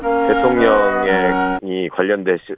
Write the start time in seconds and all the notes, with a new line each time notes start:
0.00 A#3 C#4 A#4 F5
0.53 B3 F#4 D#5
0.80 B3
1.06 F#3 C#4 A#4 F#5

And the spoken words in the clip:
대통령의 이 관련돼